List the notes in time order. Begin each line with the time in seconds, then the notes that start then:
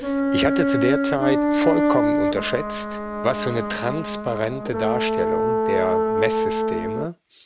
0.00 C#4
1.19 D4
2.34 G#3
4.71 A3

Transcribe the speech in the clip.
Ich hatte zu der Zeit vollkommen unterschätzt, was so eine transparente Darstellung der Messsysteme